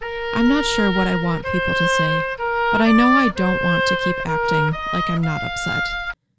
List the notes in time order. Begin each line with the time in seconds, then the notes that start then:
0.01 A#4
1.43 C5
2.38 A#4
2.84 D5
3.35 C5
4.27 A#4
4.72 D#5
5.22 F5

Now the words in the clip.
I'm not sure what I want people to say, but I know I don't want to keep acting like I'm not upset.